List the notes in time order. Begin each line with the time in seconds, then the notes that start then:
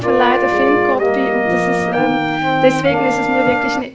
0.00 A#3 F4 A#4 D5
0.51 G#3
0.96 G3 A#3 D#5
1.46 F3
1.92 D#3 G5
2.39 C4
2.84 A#3 D4 F5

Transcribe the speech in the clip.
Verleih der Filmcopy und das ist, ähm, deswegen ist es mir wirklich eine